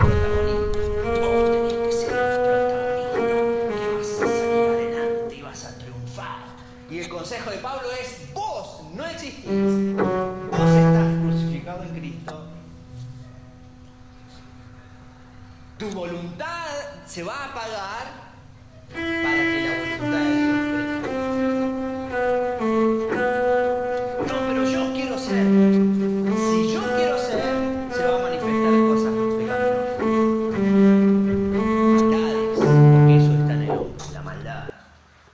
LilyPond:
\new Staff \with { instrumentName = "double bass" } { \time 4/4 \tempo 4 = 57 gis4 ais4 b4 ais8 gis8 | ais4 b2.~ | b4 g8 fis8 e4 b4~ | b1~ |
b2 e'4 d'4 | c'4 b8 a8 b4 c'4 | g4 a8 b8 c'8 b8 a4 | b8 a8 g4 a4 d4 | }